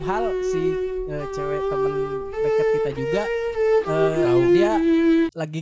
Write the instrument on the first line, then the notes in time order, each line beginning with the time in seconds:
viola
0.01 F#4
1.19 G4
2.32 A4
2.96 A#4
3.54 A4
3.84 G4
4.14 F4
4.71 E4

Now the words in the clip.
hal si eh, cewek temen dekat kita juga eh, Tahu. dia lagi